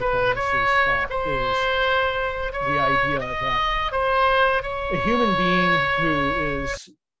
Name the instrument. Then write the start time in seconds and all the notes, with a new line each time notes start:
oboe
0.00 B4
0.35 C#5
1.09 C5
2.52 C#5
3.20 D#5
3.91 C5
4.62 C#5